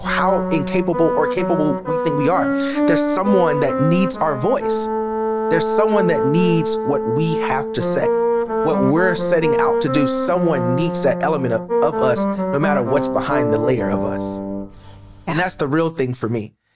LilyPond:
\new Staff \with { instrumentName = "bassoon" } { \time 4/4 \tempo 4 = 131 fis2 b4 fis4 | b4 cis'4 d'4 b4 | c'4 gis4 a2~ | a1~ |
a4 f8 ais4 a8 g8 a8 | f8 ais4 c'4 f4.~ | f4. ais8 a8 g8 fis8 g8 | c4 d4 g,2 | }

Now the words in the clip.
how incapable or capable we think we are, there's someone that needs our voice. There's someone that needs what we have to say what we're setting out to do. Someone needs that element of, of us, no matter what's behind the layer of us. And that's the real thing for me